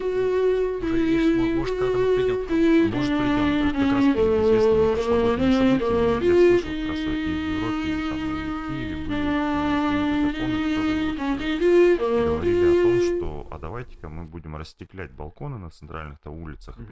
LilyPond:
\new Staff \with { instrumentName = "viola" } { \time 4/4 \tempo 4 = 145 fis'2 e'2 | fis'2 e'4 d'4~ | d'4 cis'4 a2 | ais4 c'4 ais4 f'4 |
dis'1~ | dis'2 d'2~ | d'4 dis'2 cis'8 dis'8 | f'4 ais4 f'2 | }